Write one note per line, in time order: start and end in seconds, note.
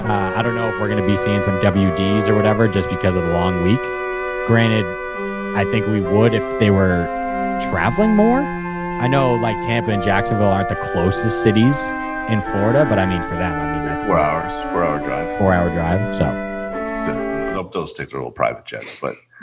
0.00 0.86 F#3
0.00 1.72 F#4
0.00 0.87 A#4
0.00 0.86 C#5
0.86 1.72 B3
0.86 1.73 B4
0.86 1.73 D5
1.72 2.60 A#3
1.72 2.58 G4
1.72 2.58 C#5
1.72 2.59 E5
2.58 5.14 B3
2.58 5.14 F#4
2.58 6.01 B4
2.58 6.00 D5
5.14 6.00 G3
5.14 6.86 G4
6.00 6.88 C4
6.00 9.90 C5
6.00 6.86 E5
6.87 7.30 G#3
6.87 7.73 C4
6.87 7.72 F5
7.30 7.70 G3
7.70 9.85 F3
7.70 10.71 F4
7.70 8.59 G#5
8.62 9.89 A5
9.87 10.73 A#3
9.87 11.62 D5
9.87 10.72 F5
10.71 11.58 B3
10.71 11.13 G4
10.71 13.29 G5
11.13 11.56 F4
11.58 12.44 C4
11.58 12.43 D#4
11.58 12.44 C5
12.43 13.30 C#4
12.43 13.29 E4
12.43 15.01 A4
13.31 16.70 D4
13.31 14.58 D4
13.31 15.87 F#5
14.58 15.01 C#4
15.01 15.45 B3
15.01 16.72 B4
15.45 15.87 A3
15.87 16.72 G3
15.87 17.57 E5
16.70 17.57 A3
16.70 17.56 C#4
16.70 17.16 A4
17.17 17.57 G4